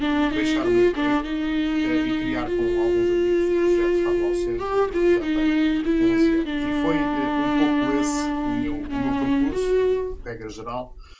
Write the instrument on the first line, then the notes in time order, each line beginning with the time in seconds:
viola
0.00 D4
0.31 D#4
0.63 F4
0.95 D4
1.23 D#4
2.46 F4
4.59 G4
4.93 F4
5.21 D#4
5.85 E4
6.45 D4
8.89 C#4
9.51 F#4